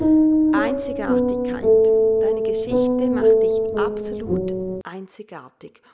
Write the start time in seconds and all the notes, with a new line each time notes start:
0.00 D#4
0.53 C#4
1.07 B3
1.62 A3
2.70 B3
3.19 A3
3.73 G#3
4.28 F#3